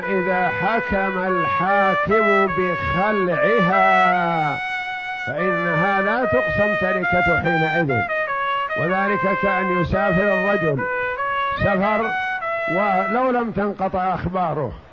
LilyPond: \new Staff \with { instrumentName = "trumpet" } { \time 4/4 \tempo 4 = 145 b'2. cis''4 | d''4 e''4 cis''2 | d''4 e''4 fis''2~ | fis''4 d''2 dis''4~ |
dis''4 f''4 g''4 f''8 dis''8 | cis''4 dis''8 cis''8 c''2 | dis''2 b'4 cis''4 | dis''8 e''8 fis''4 e''2 | }